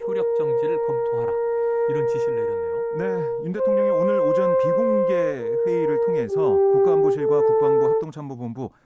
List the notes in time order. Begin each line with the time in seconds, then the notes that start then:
0.00 A#4
3.56 C5
5.38 A#4
6.28 G4
7.17 A4